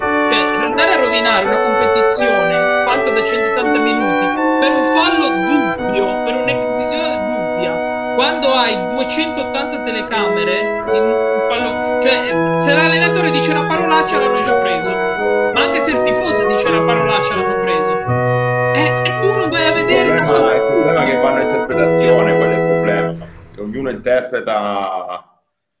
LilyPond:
<<
  \new Staff \with { instrumentName = "trumpet" } { \time 4/4 \tempo 4 = 83 d''4 e''4 fis''4 g''8 fis''8 | e''4 fis''8 g''8 a''4 g''4 | fis''1~ | fis''2 e''4 fis''4~ |
fis''4 gis''2 cis''4 | fis''4. e''8 dis''4 cis''4~ | cis''4 dis''2 e''4 | fis''2 e''2 | }
  \new Staff \with { instrumentName = "horn" } { \time 4/4 a'2 cis''4 d''4 | a'4. b'8 c''4 b'4~ | b'1~ | b'2. cis''4 |
b'2. ais'8 b'8 | cis''8 ais'8 b'8 cis''8 fis'8 b'4. | ais'4 b'4. a'8 gis'4 | cis''4 b'8 a'8 gis'2 | }
  \new Staff \with { instrumentName = "trombone" } { \time 4/4 fis'4 e'4 a'4 g'4~ | g'8 a'8 fis'2~ fis'8 e'8 | dis'1~ | dis'2 e'2 |
dis'4 e'4 gis'4 fis'4~ | fis'8 e'8 dis'8 cis'8 dis'8 e'16 fis'16 gis'4 | fis'2. e'4~ | e'4 dis'4 b2 | }
  \new Staff \with { instrumentName = "tuba" } { \time 4/4 d'4 cis'4 b8 a8 b4 | cis'4 d'4 dis'4 e'4 | b1~ | b2 gis4 a4 |
b4 e2 fis8 gis8 | ais8 fis8 gis8 ais8 b8 gis8 e8 cis8 | fis4 b,2 cis'8 b8 | a4 b4 e2 | }
>>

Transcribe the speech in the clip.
Cioè, andare a rovinare una competizione fatta da 180 minuti per un fallo dubbio, per un'equisizione dubbia, quando hai 280 telecamere in un pallone, cioè se l'allenatore dice una parolaccia l'hanno già preso, ma anche se il tifoso mm. dice una parolaccia l'hanno preso. Eh, e tu non vai a vedere. Il problema, il problema è che vanno a interpretazione, quello è il problema. Che ognuno interpreta